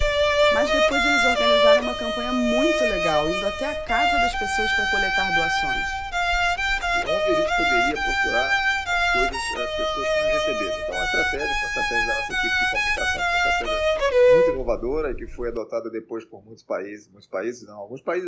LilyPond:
\new Staff \with { instrumentName = "violin" } { \time 4/4 \tempo 4 = 132 d''4. dis''8 f''4 d''4 | dis''1~ | dis''8 f''4 g''2~ g''8~ | g''4. f''4 g''8 f''8 dis''8~ |
dis''8 f''4 g''2 f''8~ | f''8 ais''8 dis''2. | fis''4 gis''2 fis''4 | gis''8 fis''8 f''4 dis''8. cis''16 b'4 | }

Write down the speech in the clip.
Mas depois eles organizaram uma campanha muito legal, indo até a casa das pessoas para coletar doações. Onde a gente poderia procurar é, coisas, é, pessoas que nos recebessem. Então, a estratégia foi uma estratégia da nossa equipe de comunicação, foi uma estratégia muito inovadora e que foi adotada depois por muitos países, muitos países não, alguns países